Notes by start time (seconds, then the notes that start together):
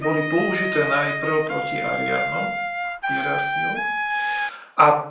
0.01 D#5
1.48 F5
3.02 G5
3.75 G#5